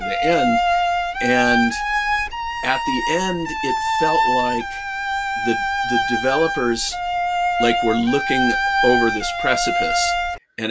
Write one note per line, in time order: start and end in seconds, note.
0.00 1.14 F5
1.14 1.70 G5
1.70 2.28 G#5
2.30 3.45 A#5
3.45 4.60 A5
4.60 6.91 G5
6.91 8.06 F5
8.06 9.20 G5
9.20 10.35 F5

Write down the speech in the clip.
the end. And at the end, it felt like the the developers like were looking over this precipice, and